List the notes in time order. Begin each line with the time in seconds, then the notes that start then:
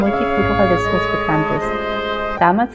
0.00 C#3 G#4 C#5 F5
0.82 G#3 D#5
1.60 C5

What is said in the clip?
Multikulturalismus bekannt ist, damals